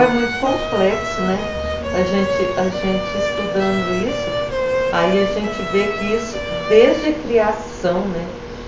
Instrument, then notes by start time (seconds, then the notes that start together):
violin
0.00 F#5
0.44 D#5
0.90 E5
1.38 D#5
1.82 C#5
2.70 D5
3.59 E5
4.07 D5
4.50 C5
4.93 D5
5.43 E5
6.32 D5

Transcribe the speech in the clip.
é muito complexo, né? A gente, a gente estudando isso, aí a gente vê que isso, desde a criação, né?